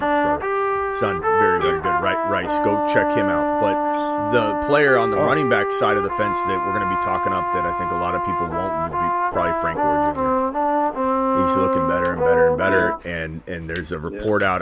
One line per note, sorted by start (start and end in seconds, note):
0.00 0.40 D4
0.41 1.22 G4
1.22 1.60 A4
1.60 1.80 G4
1.83 2.02 F4
2.02 2.43 E4
2.44 4.86 D4
4.86 6.08 G4
6.08 8.50 F4
8.50 8.91 E4
8.92 9.32 F4
9.34 9.74 E4
9.76 10.14 D4
10.14 10.53 C4
10.53 10.93 D4
10.94 12.16 C4
12.18 12.58 B3
12.58 12.98 E4